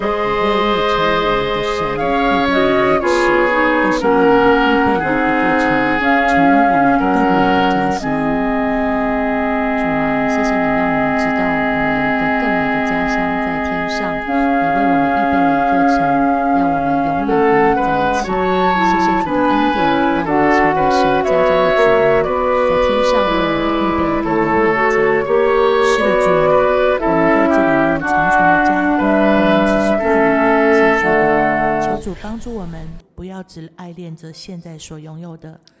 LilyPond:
<<
  \new Staff \with { instrumentName = "flute" } { \time 4/4 \tempo 4 = 60 dis''2 f''8 dis''8 cis''4 | fis''2 f''4 fis''4 | dis''1~ | dis''2~ dis''16 f''4.~ f''16~ |
f''4~ f''16 fis''4 a''4 gis''8.~ | gis''16 fis''4 e''4 d''4.~ d''16~ | d''16 cis''4.~ cis''16 d''4 e''4 | fis''4 e''2 fis''4 | }
  \new Staff \with { instrumentName = "oboe" } { \time 4/4 c''2 cis''4 gis'4 | ais'4 gis'2 ais'4 | gis'1~ | gis'1~ |
gis'4~ gis'16 a'8 b'8 cis''4 b'8.~ | b'16 a'8 b'8 cis''4 b'4.~ b'16~ | b'16 a'4 cis''4~ cis''16 b'8 a'8 g'8 | fis'4 b'4 a'2 | }
  \new Staff \with { instrumentName = "clarinet" } { \time 4/4 gis'2~ gis'8 fis'8 f'8 dis'8 | cis'4 dis'4 cis'2 | c'1~ | c'2~ c'16 cis'4.~ cis'16~ |
cis'2~ cis'16 fis'8 e'8 d'8 e'16~ | e'16 fis'2. e'8.~ | e'8. fis'8 g'8. fis'4 e'4 | d'2 cis'4 a4 | }
  \new Staff \with { instrumentName = "bassoon" } { \time 4/4 gis2 cis'4 b4 | ais4 c'4 cis'4 fis4 | gis1~ | gis2~ gis16 cis'4.~ cis'16~ |
cis'4~ cis'16 a8 gis8 fis4 b8 cis'16~ | cis'16 d'8 cis'8 b8 ais8 b4 gis8.~ | gis16 a4 ais8. b4 cis'4 | d'4 g4 a4 d4 | }
>>